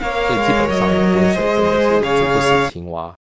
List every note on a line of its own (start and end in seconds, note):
0.00 0.36 A#3
0.00 1.35 A#4
0.00 1.34 C#5
0.00 0.67 F5
0.36 0.69 G#3
0.69 1.36 F#3
0.69 2.03 D#5
1.34 2.01 G#3
1.34 2.70 G#4
1.34 2.02 C5
2.01 2.69 C#3
2.01 2.70 C#5
2.01 2.70 F5